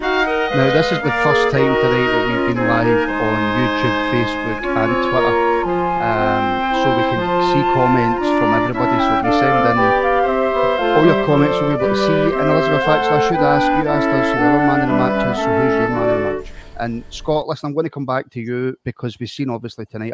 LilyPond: <<
  \new Staff \with { instrumentName = "flute" } { \time 4/4 \tempo 4 = 117 fis''4 f''2 dis''4~ | dis''4 gis''2.~ | gis''2 ais''4 gis''4 | g''2 a''2 |
ais''4 a''8 g''8 f''4 g''8 f''8 | e''4 f''8 e''8 d''2 | e''4 fis''4 g''4 e''4 | fis''4 e''2 d''4 | }
  \new Staff \with { instrumentName = "oboe" } { \time 4/4 f''8 dis''4. d''4 ais'4~ | ais'4 gis'8 ais'8 c''2~ | c''4 cis''2 c''4~ | c''1 |
d''4 e''4 d''2 | c''2. b'4 | c''2 b'4 a'4~ | a'4 b'4 a'2 | }
  \new Staff \with { instrumentName = "clarinet" } { \time 4/4 fis'8 ais'8 b'4 ais'8 gis'8 fis'4~ | fis'8 f'8 dis'2.~ | dis'4 f'2.~ | f'4 e'4 f'2~ |
f'4 e'4 a'4 g'4~ | g'4 f'8 g'8 a'4 g'4~ | g'4 a'4 d'4 e'4 | d'4. cis'16 b16 cis'4 fis'4 | }
  \new Staff \with { instrumentName = "bassoon" } { \time 4/4 dis'4 gis4 ais4 dis4 | dis'8 cis'8 c'8 ais8 gis2~ | gis4 cis'8 c'8 ais4 f4 | c'2 f4 f'4 |
d'4 cis'4 d'8 c'8 b4 | c'8 b8 a8 g8 f4 g4 | c'4 a4 b4 cis'4 | d'4 g4 a4 d4 | }
>>